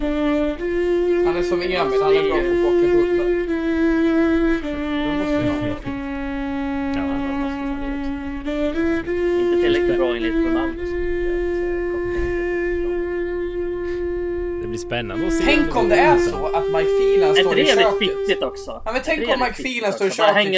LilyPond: \new Staff \with { instrumentName = "viola" } { \time 4/4 \tempo 4 = 103 d'4 f'2 g'4 | f'2 e'2 | d'2 cis'2~ | cis'2~ cis'8 d'8 e'8 f'8~ |
f'4. e'4 f'4.~ | f'1~ | f'2 e'4 f'4 | g'1 | }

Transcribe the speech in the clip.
Men... Han är som eh, Emil, han är bra på att baka bullar. det måste ju någon vara. ja, ja någon måste ju vara det också. Ja. Inte tillräckligt bra enligt Ronaldo som tycker att eh, kocken inte är tillräckligt bra. Men... Det blir spännande att se. Tänk om det är så att Mike Phelan står i köket. Ett viktigt också. Ja, men tänk om Mike Phelan står i köket.